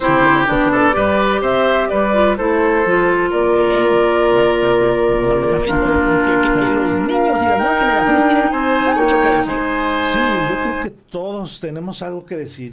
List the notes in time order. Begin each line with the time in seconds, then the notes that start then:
0.00 C4 E4 G4 C5
0.46 B3 D4 D5
0.71 A4
0.92 G3 G4 B4
1.41 C4 C5 E5
1.88 G3 B4 D5
2.13 F4
2.37 A3 E4 A4 C5
2.85 F3 F4
3.30 A#3 A#4 D5
5.67 D4 F4 A#4
7.09 A#4 F5
7.56 D#4 G5
8.04 D4
8.51 C4 C5 G#5
8.95 A#3 C#5 G5
9.44 G#3 C5 G#5